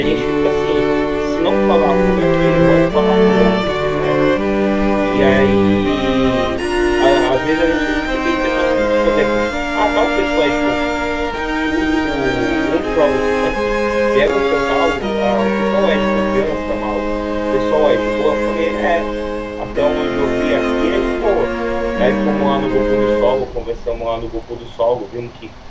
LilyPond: <<
  \new Staff \with { instrumentName = "violin" } { \time 4/4 \tempo 4 = 82 a'2 b'4 c''4 | d''4. c''8 b'2 | dis''4 ais''4 g''2 | f''2.~ f''8 g''8~ |
g''4. gis''2 f''8~ | f''8 dis''8 cis''4. c''4.~ | c''2. dis''4~ | dis''4 cis''2 c''4 | }
  \new Staff \with { instrumentName = "violin" } { \time 4/4 fis'2 g'2 | a'4 fis'4 g'2~ | g'4 ais'2 c''4~ | c''4 ais'2.~ |
ais'4. gis'4 c''4 cis''8~ | cis''8 ais'2 gis'4.~ | gis'2. f'4~ | f'2 dis'2 | }
  \new Staff \with { instrumentName = "viola" } { \time 4/4 d'2. e'4 | a4 d'2. | c'4 f'4 dis'2~ | dis'4 d'2~ d'8 dis'8~ |
dis'2~ dis'8 gis'4.~ | gis'8 ais'4 dis'2~ dis'8~ | dis'2. c'4~ | c'4 ais2 gis4 | }
  \new Staff \with { instrumentName = "cello" } { \time 4/4 d2 g8 fis8 e4 | fis4 d4 g4 g,4 | c'4 d'4 dis'8 d'8 c'8 ais8 | gis4 ais2~ ais8 dis'8~ |
dis'8 cis'4 c'4 gis4 cis'8~ | cis'8 g2 gis4.~ | gis2. a4~ | a4 ais4 g4 gis4 | }
>>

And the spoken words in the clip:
a gente fica assim, se não falar por aqui, vamos falar por onde, né? E aí, a, às vezes a gente, porque tem pessoas que, por exemplo, ah, tal pessoa é de o, o, um dos jogos que está aqui, vieram me perguntar, o, a, o pessoal é de confiança, mal? O pessoal é de boa? Eu falei, é, até onde eu vi aqui é de boa. Aí fomos lá no grupo do Solo, conversamos lá no grupo do Solo, vimos que